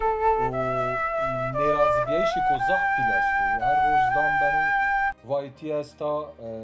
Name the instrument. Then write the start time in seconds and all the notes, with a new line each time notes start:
flute
0.00 A4
0.51 E5
1.53 D5
2.05 E5
2.31 F#5
2.58 G5
3.59 F#5
4.10 G5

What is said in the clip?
و نرازبیایشی کو زح پیلستو هر روز زام بنو وایتی استا